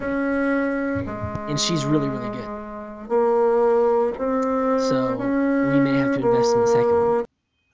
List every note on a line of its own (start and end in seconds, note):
0.00 1.03 C#4
1.06 3.08 G#3
3.08 4.12 A#3
4.18 5.17 C4
5.17 6.21 C#4
6.21 7.24 A#3